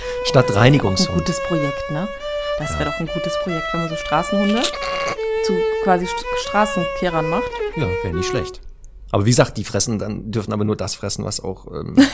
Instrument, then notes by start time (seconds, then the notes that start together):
violin
0.00 B4
0.82 C#5
2.19 D5
2.61 E5
3.07 D5
3.48 E5
3.89 D5
4.73 C#5
5.15 A4
6.01 A#4
6.22 B4
6.43 C#5
7.08 B4
7.50 A#4
7.60 G#4
7.72 A#4
8.11 F#4